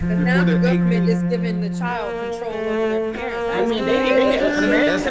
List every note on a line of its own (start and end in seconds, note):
0.01 1.88 F3
1.88 2.51 A#3
2.51 3.14 A3
3.16 3.78 A#3
3.78 4.38 C4
4.38 5.02 D4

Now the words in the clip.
before now they're the government 18, is giving the child control over their parents. That I mean, they can, they can emancipate.